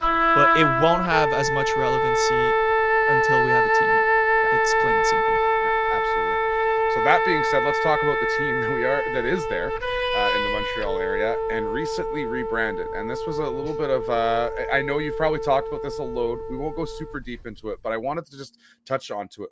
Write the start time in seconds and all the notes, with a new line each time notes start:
0.00 E4
1.11 A4
9.80 B4
10.85 A4